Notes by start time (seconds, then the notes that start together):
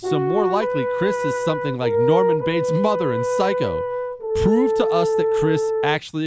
0.02 F#4
0.59 B4
1.81 A#4
2.39 B4
4.19 A4